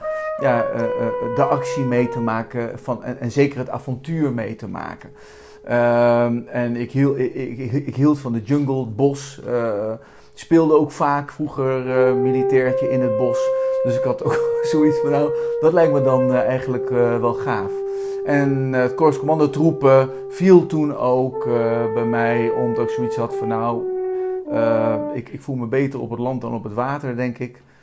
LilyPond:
\new Staff \with { instrumentName = "horn" } { \time 4/4 \tempo 4 = 76 dis''8 cis''8 b'4. ais'8 gis'4~ | gis'1~ | gis'1~ | gis'2. g'4 |
c''2 ais'2 | c''4 g'2.~ | g'2. a'4~ | a'4. g'8 fis'4 d'4 | }